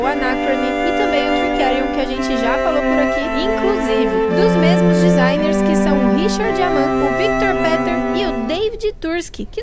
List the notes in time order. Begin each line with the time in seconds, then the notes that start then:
0.00 B3 D4 G4 F5
2.11 C4 E5
3.20 A3 A4
4.28 F3 D5
5.35 G3 B3 G4
6.41 C3 C4 E5
7.52 B3